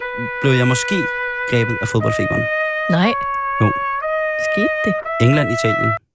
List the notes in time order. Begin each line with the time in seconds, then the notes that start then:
0.00 B4
2.00 D#5
3.02 C#5
4.00 D#5
5.04 E5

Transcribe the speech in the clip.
blev jeg måske grebet af fodboldfeberen. Nej. Jo. Skete det? England, Italien.